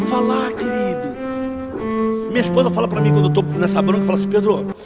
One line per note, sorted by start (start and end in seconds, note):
0.00 0.59 A3
0.60 1.14 B3
1.14 1.73 C4
1.80 2.35 A3
2.35 2.94 F3
2.94 3.52 D3
3.52 4.70 G3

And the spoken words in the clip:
falar, querido. Minha esposa fala para mim quando eu estou nessa bronca, fala assim, Pedro,